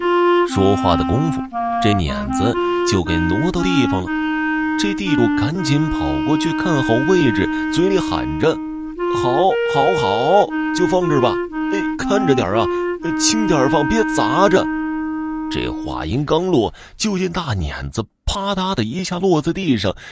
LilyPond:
\new Staff \with { instrumentName = "clarinet" } { \time 4/4 \tempo 4 = 119 f'4 c'2 ais4 | gis8 c'8 f'4 dis'4 cis'4 | dis'2 d'4 dis'4~ | dis'1~ |
dis'4.~ dis'16 f'4 ais'4~ ais'16~ | ais'8. dis'4 f'4 dis'4 c'16~ | c'8. f'4 dis'2~ dis'16~ | dis'1 | }